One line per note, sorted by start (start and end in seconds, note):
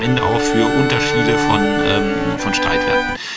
0.00 3.16 D4
0.00 0.84 D4
0.00 2.37 A4
0.00 2.37 F#5
0.84 1.62 D3
1.62 1.99 D4
1.99 2.39 C#4
2.37 3.16 B3
2.37 3.16 B4
2.37 3.16 G5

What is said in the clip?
Ende auf für Unterschiede von, ähm, von Streitwerten.